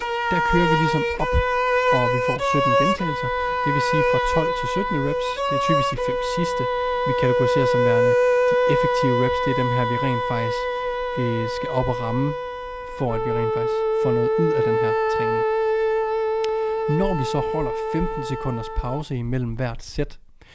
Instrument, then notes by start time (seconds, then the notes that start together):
violin
0.00 A#4
1.19 B4
2.38 C#5
2.98 B4
5.36 C#5
5.96 B4
13.06 A4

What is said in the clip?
der kører vi ligesom op og vi får 17 gentagelser. Det vil sige fra 12 til 17 reps. Det er typisk de fem sidste, vi kategoriserer som værende de effektive reps. Det er dem her, vi rent faktisk øh, skal op og ramme, for at vi rent faktisk får noget ud af den her træning. Når vi så holder 15 sekunders pause imellem hvert sæt,